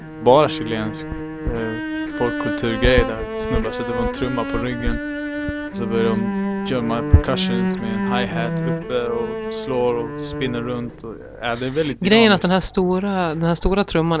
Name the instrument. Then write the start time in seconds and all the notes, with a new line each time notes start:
cello
0.00 D#3
1.58 D#4
2.10 D4
2.61 C4
3.12 A3
3.65 B3
4.14 C#4
4.67 D4
5.71 G3
6.74 D3
7.26 F#3
7.77 G3
8.30 E3
8.82 A3
9.85 D3